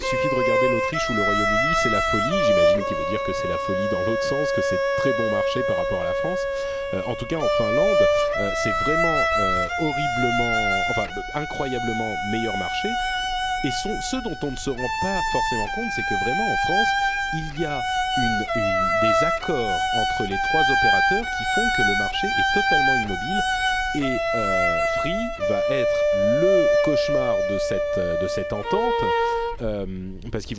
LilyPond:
\new Staff \with { instrumentName = "violin" } { \time 4/4 \tempo 4 = 65 c''4 e''4. d''8 cis''4~ | cis''1 | d''4 e''4. f''4. | fis''1 |
a''4 g''2 fis''4 | e''4 fis''4 g''4 fis''4 | g''4 fis''4 e''4. d''8~ | d''2. ais'4 | }